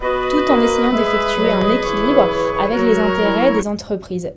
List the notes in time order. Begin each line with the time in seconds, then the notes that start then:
0.00 B3 F#4 B4 D#5
0.47 A#3
0.90 G#3 G#4 E5
1.35 F#3 D#5
1.83 E3 C#5
2.71 F#3 F#4 A#4
3.21 E4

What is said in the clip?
tout en essayant d'effectuer un équilibre avec les intérêts des entreprises.